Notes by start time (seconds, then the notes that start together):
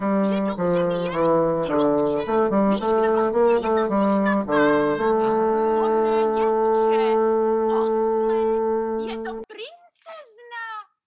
0.00 G3
0.57 F3
1.12 E3
1.67 D3
2.27 A3
2.50 G3
2.80 A3
3.32 A#3
3.61 A3
3.88 G3
4.46 D3
4.97 A3